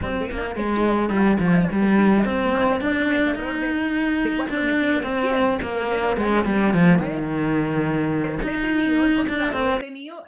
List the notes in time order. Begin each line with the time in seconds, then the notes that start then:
0.02 C4
0.30 A#3
0.55 G#3
1.09 G3
1.39 F3
1.71 G3
2.25 C4
2.80 D4
3.35 D#4
4.49 D4
5.02 C4
5.62 A#3
6.16 G#3
6.45 G3
6.73 F3
6.98 D#3
8.42 D#4
9.28 D4
9.53 C4